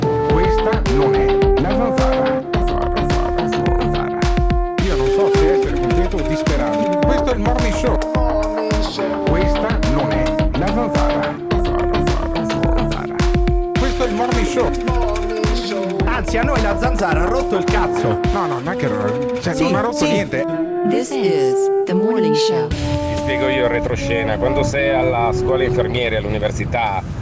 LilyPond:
\new Staff \with { instrumentName = "horn" } { \time 4/4 \tempo 4 = 74 a'4 g'4 c'4 f'4~ | f'2 g'4 f'8 dis'8 | d'4 dis'2 d'4 | dis'4 d'4 f'4 e'4 |
f'1 | e'4 f'2 b4 | c'8 d'8 e'8 f'8 g'4 a'4 | d'4. cis'8 d'8 e'8 fis'4 | }